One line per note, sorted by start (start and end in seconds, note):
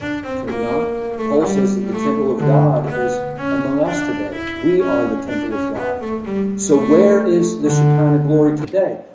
0.00 0.23 D4
0.23 0.47 C4
0.50 1.18 A#3
1.18 1.42 A3
1.45 1.93 G3
1.93 2.40 A3
2.40 2.88 D3
2.90 3.37 B3
3.37 3.85 C#4
3.86 4.32 D4
4.32 4.79 E4
4.79 5.27 C#4
5.28 5.51 D4
5.51 5.75 C#4
5.77 6.01 B3
6.01 6.25 A3
6.25 6.72 G3
6.72 7.67 A3
7.67 8.63 D3